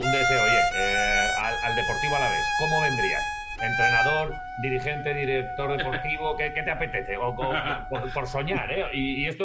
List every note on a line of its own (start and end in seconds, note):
0.02 0.71 F5
0.71 1.42 F#5
1.43 3.57 G#5
3.57 4.28 G5
4.28 9.28 F#5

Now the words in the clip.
un deseo, oye, eh, al, Deportivo a la vez, ¿cómo vendrías? ¿Entrenador, dirigente, director deportivo? ¿Qué, te apetece? O, por, soñar, ¿eh? y esto